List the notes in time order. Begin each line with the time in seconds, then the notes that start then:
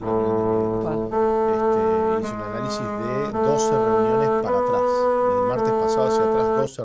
0.01 A2
1.10 A3
2.21 G#3
3.32 A3
4.45 B3
5.55 A3